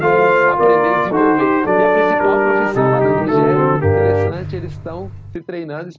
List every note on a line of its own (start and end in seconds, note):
0.00 0.55 A3
0.00 1.10 F4
0.00 0.56 C5
0.00 0.54 F5
0.56 1.10 A#3
0.56 1.09 A#4
0.56 1.13 D5
1.09 1.64 D#4
1.09 1.39 F#4
1.09 1.36 A4
1.09 1.66 C5
1.37 1.62 G4
1.37 1.65 G4
1.62 2.19 F#3
1.62 2.73 D4
1.62 2.16 A4
1.62 2.19 D5
2.18 2.75 G3
2.18 3.26 G4
2.18 2.73 A#4
2.75 3.01 C3
2.75 3.27 D#4
2.75 3.00 A4
3.00 3.14 D3
3.00 3.27 G4
3.17 3.30 D#3
3.26 3.82 D3
3.26 3.54 A3
3.26 3.80 F#4
3.26 3.81 A4
3.54 3.78 C4
3.78 4.36 G2
3.78 4.33 A#3
3.78 4.35 D4
3.78 4.35 G4